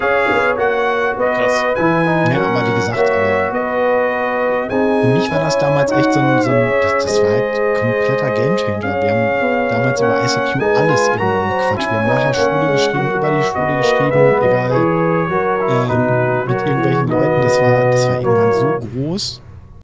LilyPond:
<<
  \new Staff \with { instrumentName = "trumpet" } { \time 4/4 \tempo 4 = 102 f''4 fis''4 dis''4 gis''4 | fis''4 e''4 dis''2 | gis''2 fis''4 e''4 | dis''2. f''4~ |
f''4 fis''4 gis''4 ais''4 | gis''4 fis''4. e''8 dis''4 | e''8 dis''8 cis''2 b'4 | cis''4 dis''2 cis''4 | }
  \new Staff \with { instrumentName = "horn" } { \time 4/4 cis''2 b'2 | ais'4 cis''4 b'2 | gis'4 cis''4. c''8 cis''4 | c''2. cis''4~ |
cis''2 b'4 ais'8 c''8 | cis''2 ais'4 b'4~ | b'2 ais'4 fis'4 | ais'8 gis'8 fis'2~ fis'8 e'8 | }
  \new Staff \with { instrumentName = "trombone" } { \time 4/4 gis'4 fis'2 e'8 dis'8 | cis'4 fis'2. | dis'4 e'4 fis'4 gis'4~ | gis'1~ |
gis'4 cis'4 dis'8 f'8 fis'4 | e'8 dis'8 cis'4 fis'2 | b4 gis'4 fis'8 e'8 dis'4 | fis'4 b2 ais4 | }
  \new Staff \with { instrumentName = "tuba" } { \time 4/4 cis'8 b8 ais4 b4 e4 | fis4 ais4 b2 | c'4 cis'4 dis'4 cis'4 | gis2. cis'4 |
b4 ais4 gis4 fis4 | cis'8 b8 ais8 gis8 fis4 b8 ais8 | gis8 fis8 e4 fis4 b,4 | fis8 e8 dis8 cis8 b,4 fis4 | }
>>